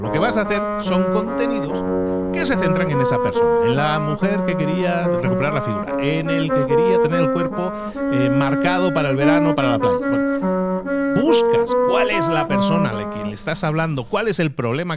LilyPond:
\new Staff \with { instrumentName = "bassoon" } { \time 4/4 \tempo 4 = 144 gis,4 gis4 fis4 cis4 | fis,2 fis4 b4 | ais4 gis4 fis2 | f8 fis8 gis4 cis4 cis'8 c'8 |
ais4 c'4 gis4 cis'4~ | cis'2 d'4 cis'8 b8 | cis'4 fis4 cis'4 ais4 | b4 e'4 g4 gis4 | }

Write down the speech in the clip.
Lo que vas a hacer son contenidos que se centran en esa persona, en la mujer que quería recuperar la figura, en el que quería tener el cuerpo eh, marcado para el verano, para la playa. Bueno, buscas cuál es la persona a la que le estás hablando, cuál es el problema